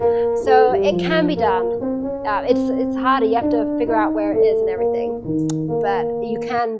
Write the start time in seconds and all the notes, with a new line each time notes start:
0.00 A#3
0.44 A3
0.70 G3
0.90 F3
1.36 A#3
1.80 C4
2.02 C#4
2.48 C4
3.40 D4
3.87 D#4
4.33 A3
4.76 A#3
5.24 D#3
5.68 A#3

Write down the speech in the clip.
So it can be done. Uh, it's it's harder. You have to figure out where it is and everything, but you can.